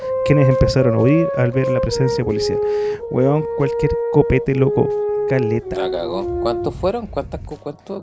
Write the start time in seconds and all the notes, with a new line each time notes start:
0.00 C5
0.75 C#5
1.51 C5
1.88 A#4
2.22 G#4
2.99 A#4
4.49 G#4
5.61 F#4
6.00 F4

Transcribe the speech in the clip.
quienes empezaron a huir al ver la presencia policial. Weón, cualquier copete loco, caleta. La cagó. ¿Cuántos fueron? ¿Cuántas, cuánto,